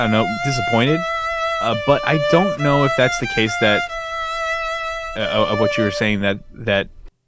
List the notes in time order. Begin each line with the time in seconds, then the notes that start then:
0.00 F5
0.85 E5
1.70 D5
2.59 E5
3.00 F5
3.23 G5
3.45 F5
3.89 E5
5.19 D5